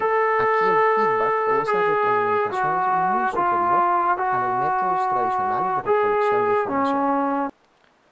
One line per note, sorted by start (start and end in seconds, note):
0.00 1.66 A4
1.67 2.50 G#4
2.50 3.34 F#4
3.35 4.17 F4
4.17 5.84 F#4
5.86 6.68 G#4
6.68 7.50 C#4